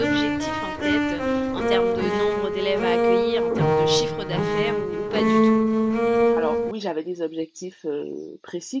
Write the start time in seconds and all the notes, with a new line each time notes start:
0.00 D4
0.39 D#4
0.80 D4
1.18 C4
1.60 A#3
2.00 G#3
2.78 A#3
3.58 D#3
4.36 G#3
5.16 A3
5.94 A#3